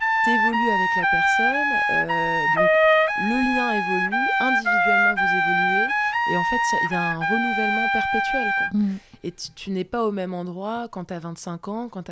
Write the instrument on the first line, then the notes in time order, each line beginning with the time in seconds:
trumpet
0.00 A5
0.52 A#5
1.02 G5
1.53 G#5
2.08 A#5
2.56 D#5
3.07 G#5
4.10 G5
4.64 F5
5.16 G5
5.88 G#5
6.12 A#5
6.90 G#5
7.20 G5